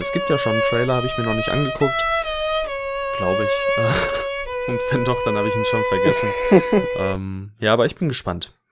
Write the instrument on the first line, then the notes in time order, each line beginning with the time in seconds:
violin
0.00 C#5
0.88 D#5
1.80 E5
2.23 D#5
2.66 C#5
4.46 B4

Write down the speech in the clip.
Es gibt ja schon einen Trailer, habe ich mir noch nicht angeguckt. Glaube ich. und wenn doch, dann habe ich ihn schon vergessen. ähm, ja, aber ich bin gespannt.